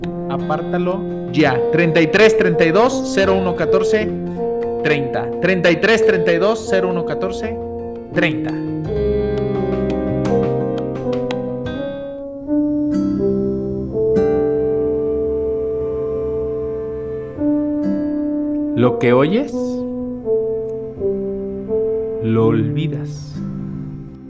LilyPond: \new Staff \with { instrumentName = "tuba" } { \time 4/4 \tempo 4 = 83 f2 ais4 a8 ais8 | c'8 ais8 a8 f8 ais2~ | ais16 a4 ais2 dis8.~ | dis16 gis4 fis4 ais4 b8.~ |
b16 cis'4 d'4 g4 a8.~ | a1 | d'2 ais4 b4 | a4 g4 a4 d4 | }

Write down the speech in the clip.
Apártalo ya. 33 32 01 14 30. 33 32 01 14 30. Lo que oyes, lo olvidas.